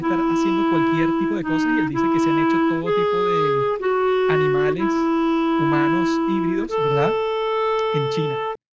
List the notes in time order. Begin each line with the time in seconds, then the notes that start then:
0.00 E4
1.41 D#4
1.92 E4
2.83 G#4
3.79 F#4
4.76 E4
6.68 A4